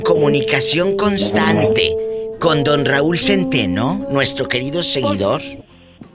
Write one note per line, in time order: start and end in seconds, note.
0.00 0.80 A3
0.81 1.59 G3
1.59 2.39 A3
2.41 3.21 A#3
3.22 3.98 C4
3.98 5.58 C#4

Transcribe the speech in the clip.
comunicación constante con don Raúl Centeno, nuestro querido seguidor? Por